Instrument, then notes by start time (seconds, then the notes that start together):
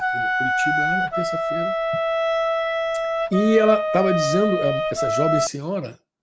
clarinet
0.00 F#5
1.11 E5
3.31 D#5
4.95 E5